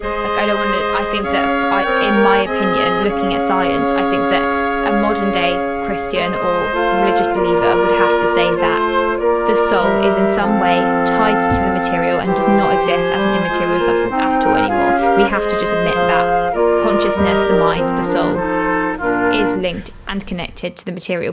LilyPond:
<<
  \new Staff \with { instrumentName = "flute" } { \time 4/4 \tempo 4 = 98 dis''2 f''4 g''4 | gis''4 f''2.~ | f''2 dis''4 f''4 | d''2 c''4 d''4 |
e''4 f''2. | g''4 gis''2 g''4 | f''4 dis''4 f''4 d''4 | dis''8 d''8 c''8 ais'8 c''4 ais'4 | }
  \new Staff \with { instrumentName = "oboe" } { \time 4/4 c''2 cis''2 | dis''4 cis''2.~ | cis''2 c''2 | ais'2 c''4 ais'4~ |
ais'4 a'2. | c''2.~ c''8 ais'8 | gis'8 ais'8 c''2 ais'4~ | ais'2 a'4 f'4 | }
  \new Staff \with { instrumentName = "clarinet" } { \time 4/4 gis'2. ais'4 | gis'1~ | gis'2. f'4~ | f'1 |
g'4 c'2. | g'2 f'4 dis'4 | f'8 g'8 gis'2 f'4 | g'4 c'8 d'8 dis'4 d'4 | }
  \new Staff \with { instrumentName = "bassoon" } { \time 4/4 gis2 cis'4 c'8 ais8 | c'4 cis'2.~ | cis'2 gis4 a4 | ais2 a4 ais4 |
g4 f2. | e4 f8 g8 gis8 ais8 c'4 | cis'4 gis4 f4 ais8 gis8 | g8 dis8 f2 ais,4 | }
>>